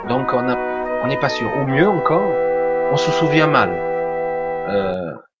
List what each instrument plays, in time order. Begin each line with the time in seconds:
0.00 bassoon B2, trombone D#4, flute F#4, trumpet B4
0.84 flute B4, trumpet D#5
1.27 flute A4
1.65 bassoon E3, trombone B3, flute G4, trumpet E5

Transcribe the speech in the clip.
Donc on a, on n'est pas sûr. Ou mieux encore, on se souvient mal. Euh,